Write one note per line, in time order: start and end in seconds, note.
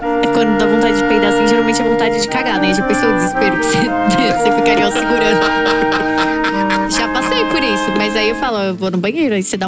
0.00 2.26 A#3
0.00 2.26 D4
0.00 2.75 A#4
0.00 2.26 F5
2.26 2.52 D#4
2.26 2.79 D#4
2.26 3.86 G5
2.54 2.79 D4
2.75 3.01 C4
2.75 3.28 D5
2.82 3.32 D4
3.01 3.27 B3
3.32 3.57 C4
3.32 4.38 D#4
3.32 3.86 G4
3.57 3.84 A#3
3.84 4.11 G#3
3.84 4.35 C5
3.84 4.89 F5
4.11 4.36 F3
4.35 4.89 A#3
4.35 6.87 A#4
4.41 4.90 D4
4.89 5.96 D#3
4.89 8.48 D#4
4.89 6.35 G5
5.96 6.49 D#4
6.36 6.89 A#5
6.51 6.89 G3
6.89 8.48 G#3
6.89 8.49 C5
6.89 8.49 G#5